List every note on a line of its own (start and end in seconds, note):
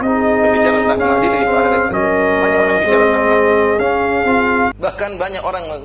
0.00 0.94 C4
0.00 0.98 D#4
0.00 1.91 G#4
0.00 0.96 D#5
0.95 1.89 C#4
0.95 1.45 C#4
0.95 1.92 F5
1.45 1.90 C4
1.90 2.84 F#3
1.90 2.84 C#4
1.90 2.84 A#4
1.90 3.79 D#5
2.84 3.78 G#3
2.84 3.78 C4
2.84 4.71 G#4
3.78 4.24 C#4
3.78 4.26 C#4
3.78 4.72 F5
4.24 4.71 C4
4.24 4.72 F4